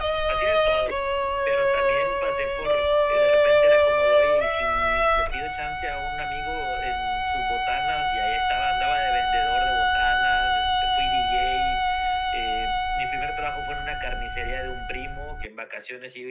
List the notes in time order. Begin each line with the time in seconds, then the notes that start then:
0.00 D#5
0.89 C#5
2.64 D5
4.40 E5
5.31 F#5